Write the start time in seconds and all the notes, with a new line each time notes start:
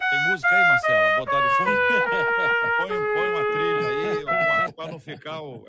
0.00 F#5
0.42 F5
0.82 D#5
1.26 C#5
1.65 B4
2.05 A#4
2.89 G#4
4.26 E5